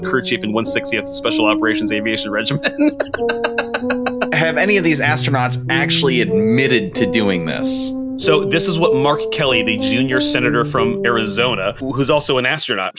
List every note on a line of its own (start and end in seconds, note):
0.00 0.63 F#3
0.64 1.25 C#4
1.25 1.87 D#4
1.87 3.13 C#4
3.17 3.80 A#3
3.80 5.04 B3
5.04 5.67 B2
5.67 6.26 E3
6.26 6.90 A3
6.94 7.57 B3
7.57 8.20 C4
8.22 8.81 G3
8.81 9.44 A3
9.49 9.77 B3
9.77 10.09 C4
10.11 10.38 D4
10.38 10.70 D3
10.76 11.39 G3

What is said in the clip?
crew chief in 160th Special Operations Aviation Regiment. Have any of these astronauts actually admitted to doing this? So this is what Mark Kelly, the junior senator from Arizona, who's also an astronaut,